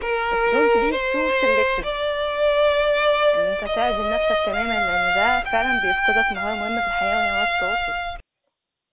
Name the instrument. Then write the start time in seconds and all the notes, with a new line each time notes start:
violin
0.01 A#4
0.91 C5
1.83 D5
3.66 D#5
4.53 F5
5.45 G5
6.34 F5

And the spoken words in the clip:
بس don't be too selective إن أنت تعزل نفسك تماما لأن ده فعلا بيفقدك مهارة مهمة في الحياة وهي مهارة التواصل.